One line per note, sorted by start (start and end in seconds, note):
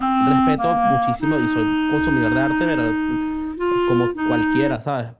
0.00 0.57 C4
0.57 1.16 A#3
1.19 3.57 D#4
3.57 4.14 F4
4.14 4.73 D#4